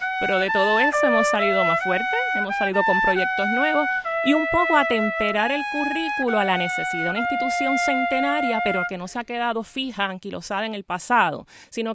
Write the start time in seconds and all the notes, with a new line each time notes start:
0.00 F#5
0.47 A5
0.92 D5
1.38 E5
1.80 F#5
2.48 G5
2.73 A5
3.15 F#5
4.03 E5
5.36 G#5
6.27 F#5
7.15 F5